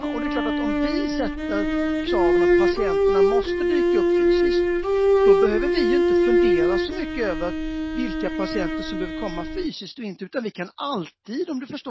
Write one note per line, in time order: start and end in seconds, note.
0.01 1.37 D4
1.37 2.06 D#4
2.06 2.75 F4
2.75 3.44 G4
3.45 4.83 F4
4.83 5.50 G4
5.50 6.87 F4
6.90 9.66 D#4